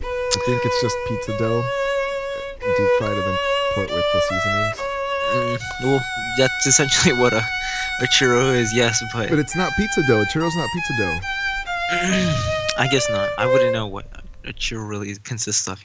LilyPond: \new Staff \with { instrumentName = "violin" } { \time 4/4 \tempo 4 = 139 b'2. cis''4~ | cis''2 b'4 cis''4~ | cis''4 d''4 e''4 cis''4~ | cis''4 fis''2.~ |
fis''1~ | fis''2 g''2 | ais''4 gis''4 g''4 f''4 | dis''4.~ dis''16 f''16 d''4 c''4 | }